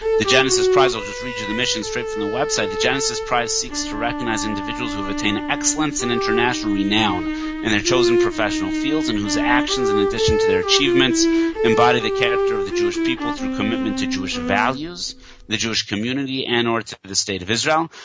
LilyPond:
\new Staff \with { instrumentName = "viola" } { \time 4/4 \tempo 4 = 130 a'8 g'8 fis'4 b'2 | a'1 | d'1~ | d'4 g'4 dis'2~ |
dis'4 f'4 dis'2 | d'4 g'4 a'4 g'8 f'8 | e'4 a'4 g'4. f'8 | e'8 d'8 c'2 b4 | }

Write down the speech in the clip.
the Genesis Prize, I'll just read you the mission straight from the website. The Genesis Prize seeks to recognize individuals who have attained excellence and international renown in their chosen professional fields and whose actions, in addition to their achievements, embody the character of the Jewish people through commitment to Jewish values, the Jewish community, and or to the state of Israel.